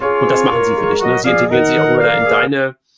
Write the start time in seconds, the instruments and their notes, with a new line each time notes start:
0.00 tuba C#4, trombone F4, horn G#4, trumpet C#5
0.25 tuba C4
0.51 tuba A#3, horn A#4
0.76 tuba G#3
0.99 tuba F#3, trombone F#4, trumpet D#5
1.23 tuba F3, trombone G#4, horn D5, trumpet F5
1.48 tuba D#3, trombone A#4, horn D#5, trumpet F#5
1.96 horn D5, trumpet F5
2.02 tuba A#3
2.24 trombone G#4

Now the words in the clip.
Und das machen sie für dich. Ne? Sie integrieren sich auch wieder in deine,